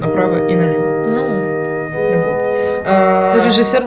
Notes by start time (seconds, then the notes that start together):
0.00 D#3 A#3 G4 D#5
1.89 B3 G#4
1.96 G#3
2.87 F#3 F#4 A#4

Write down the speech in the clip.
направо и налево. Ну, Вот. А, режиссер